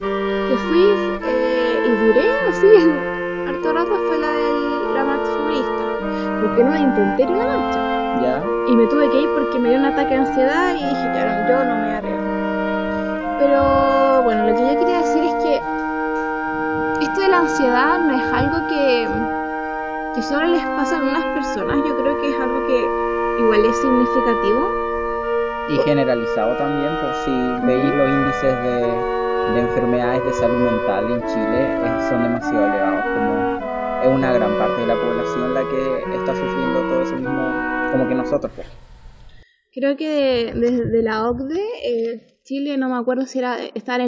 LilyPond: <<
  \new Staff \with { instrumentName = "flute" } { \time 4/4 \tempo 4 = 50 d''4 c''2 d''4~ | d''4 dis''8 g''8 f''4 d''4 | g''4 f''4 dis''4 f''4~ | f''4 g''2.~ |
g''4. gis''8 ais''2~ | ais''2 fis''2~ | fis''4 d''4 e''4 fis''4 | e''8 d''8 cis''2 b'4 | }
  \new Staff \with { instrumentName = "oboe" } { \time 4/4 ais'4 a'2 ais'4~ | ais'2 c''4 ais'4~ | ais'4 gis'4 ais'4 c''4 | ais'1~ |
ais'4 c''4 d''2~ | d''2 dis''4 d''4 | cis''4 b'4 a'8 g'8 fis'4 | b'2 ais'4 fis'4 | }
  \new Staff \with { instrumentName = "clarinet" } { \time 4/4 g'8 f'8 e'4 f'2~ | f'4 dis'8 d'8 c'4 f'4 | dis'8 d'8 c'8 d'8 dis'2 | d'4 dis'2.~ |
dis'2 f'2~ | f'4 ais'2 b'4 | fis'2 e'4 d'8 cis'8 | b8 fis'8 gis'4 fis'8 e'8 dis'4 | }
  \new Staff \with { instrumentName = "bassoon" } { \time 4/4 g4 a4 f4 ais4 | a4 g4 a4 ais4 | dis4 f4 g4 gis4 | ais4 dis2. |
dis'4 c'4 ais2~ | ais2 dis'4 gis4 | ais4 b4 cis'4 d'8 ais8 | gis8 fis8 e4 fis4 b,4 | }
>>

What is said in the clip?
que fui fu- eh, y duré así harto rato fue la de la marcha feminista. Porque no intenté ir a una marcha. Ya. Y me tuve que ir porque me dio un ataque de ansiedad y dije, ya, yo no me arriesgo. Pero bueno, lo que yo quería decir es que esto de la ansiedad no es algo que, que solo les pasa a algunas personas, yo creo que es algo que igual es significativo. Y generalizado también, pues si veis los índices de, de enfermedades de salud mental en Chile, eh, son demasiado elevados, como es una gran parte de la población la que está sufriendo todo eso mismo, como que nosotros. pues. Creo que desde de la OCDE, eh, Chile no me acuerdo si era estar en